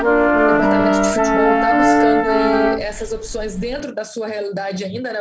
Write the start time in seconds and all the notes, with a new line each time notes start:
0.00 A#3 D4 F4 D5
0.33 A3
0.58 G3 A#4 E5
1.13 A3 C#4 A4
1.42 F5
1.68 D3 D4
2.23 A3 C#4 E5
2.51 G4